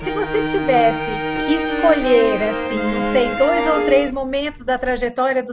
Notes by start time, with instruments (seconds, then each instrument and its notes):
0.00 cello D#3, viola D#4, violin A#4 G5
1.38 cello D#4
1.68 cello D4
2.04 cello C4, violin C5
2.40 cello A#3
2.70 cello G#3
2.76 violin F5
3.38 cello A#3, viola D4, violin A#4
3.73 violin G#4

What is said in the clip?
Se você tivesse que escolher, assim, não sei, dois ou três momentos da trajetória do